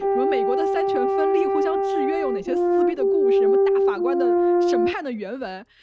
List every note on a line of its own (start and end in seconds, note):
0.00 2.44 G4
2.45 2.95 F4
2.97 3.95 G4
3.95 4.93 F4